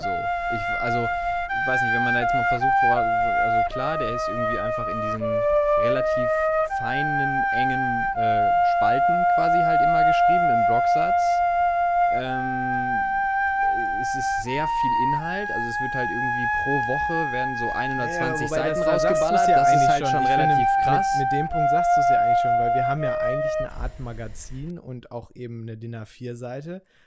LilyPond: \new Staff \with { instrumentName = "flute" } { \time 4/4 \tempo 4 = 81 f''2 g''4 f''8 g''8 | f''4 dis''2 d''4 | dis''4 g''2 f''4~ | f''1~ |
f''8 g''2. ais''8~ | ais''8 gis''2.~ gis''8~ | gis''4 dis''4 f''4 g''4~ | g''4 f''2 dis''4 | }